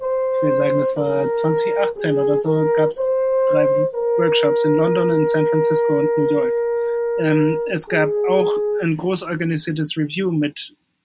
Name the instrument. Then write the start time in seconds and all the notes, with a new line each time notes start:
horn
0.00 C5
0.96 A#4
1.96 G#4
2.44 A#4
2.96 C5
3.93 A#4
7.87 G#4